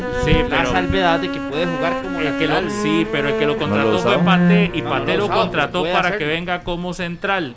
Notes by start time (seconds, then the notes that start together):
0.00 B3
0.50 C#4
1.53 C4
2.04 C#4
2.60 G#3
3.05 A3
3.62 A#3
4.14 F3
4.66 A#2